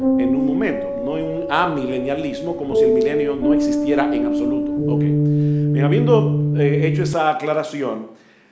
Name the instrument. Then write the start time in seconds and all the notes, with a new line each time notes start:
tuba
0.00 C4
0.65 C#4
2.71 A3
3.41 D4
4.77 D3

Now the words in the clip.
en un momento, no en un amilenialismo como si el milenio no existiera en absoluto. Ok. Bien, habiendo eh, hecho esa aclaración,